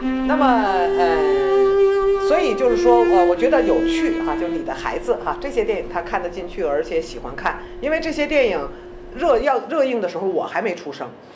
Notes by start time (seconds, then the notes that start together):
0.00 C4
0.65 G4
2.67 F4
3.36 E4
4.71 F4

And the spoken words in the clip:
那么呃，所以就是说，呃，我觉得有趣哈，就是你的孩子哈，这些电影他看得进去，而且喜欢看，因为这些电影热要热映的时候我还没出生，